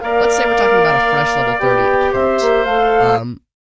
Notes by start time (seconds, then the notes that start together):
0.00 A#3 A#4 D5 F5
1.59 B3 G4 G5
2.11 C4 C5 E5
2.40 A#3
2.65 A3 A4 F5